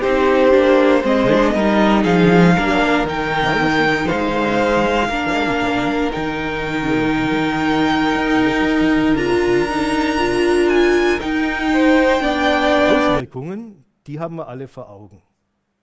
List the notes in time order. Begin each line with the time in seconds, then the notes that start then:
0.00 C4 D#4 G4 C5
0.51 A#3 D4
1.00 G#3 C4 C5 D#5
1.29 D4
1.54 G3 D#4 A#4
2.03 F3 G#4 F5
2.55 A#3 D4 A#4
3.03 D#3 D#4 G5
4.06 G#3 C5 F5
5.08 A#3 D4 A#4
6.11 D#3 D#4 G5
8.15 D#4
9.16 D4 F4 A#5
9.69 D#4
10.18 F4
10.68 G#5
11.19 D#4 G5
11.73 C5
12.19 B3 D4 D5